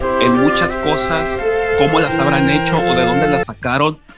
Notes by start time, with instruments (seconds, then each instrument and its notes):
0.00 tuba C4, cello E4, viola G4, flute C5
0.35 cello F4, flute D5
0.69 cello G4, viola C5, flute E5
1.37 tuba A3, cello A4, flute F5
2.05 tuba E3, cello A#4, flute G5
2.76 tuba F3, cello A4, flute F5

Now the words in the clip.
en muchas cosas, cómo las habrán hecho o de dónde las sacaron